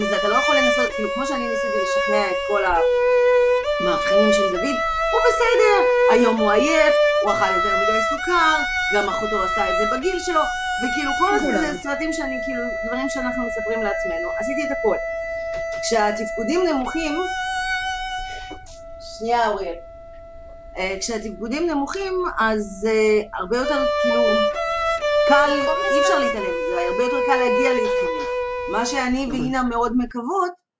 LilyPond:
\new Staff \with { instrumentName = "violin" } { \time 4/4 \tempo 4 = 66 d''4 cis''2 b'4 | d''4 e''4 b'4 d''4 | e''4 fis''4 e''4 fis''4~ | fis''4 e''2.~ |
e''2~ e''8 fis''4.~ | fis''8 e''2.~ e''8~ | e''2 d''4 e''8 d''8 | cis''4 b'2. | }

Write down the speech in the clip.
מזה, אתה לא יכול לנסות, כאילו, כמו שאני ניסיתי לשכנע את כל המאבחנים של דוד, הוא בסדר, היום הוא עייף, הוא אכל יותר מדי סוכר, גם אחותו עשתה את זה בגיל שלו, וכאילו, כל הסרטים שאני, כאילו, דברים שאנחנו מספרים לעצמנו, עשיתי את הכל. כשהתפקודים נמוכים, שנייה אוריאל. Uh, כשהתפקודים נמוכים, אז uh, הרבה יותר, כאילו, קל, אי אפשר להתעלם מזה, הרבה יותר קל להגיע לאבחונים. מה שאני ואינה מאוד מקוות,